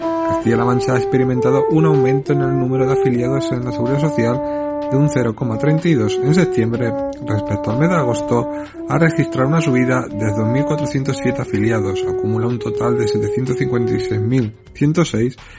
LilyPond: \new Staff \with { instrumentName = "horn" } { \time 4/4 \tempo 4 = 134 e'4 g'2 a'4 | g'4 f'4 g'4 e'4 | d'1 | cis'4 fis'2 cis'4 |
d'2.~ d'8 e'8~ | e'2~ e'8 d'4.~ | d'8 cis'4 fis'2~ fis'8 | gis'2 fis'2 | }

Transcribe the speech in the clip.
Castilla-La Mancha ha experimentado un aumento en el número de afiliados en la Seguridad Social de un 0,32 en septiembre respecto al mes de agosto, ha registrado una subida de 2.407 afiliados, acumula un total de 756.106,